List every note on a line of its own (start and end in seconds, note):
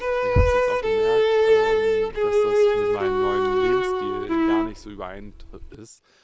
0.00 0.82 B4
0.82 2.10 A4
2.14 2.99 G#4
2.99 4.27 F#4
4.27 4.70 E4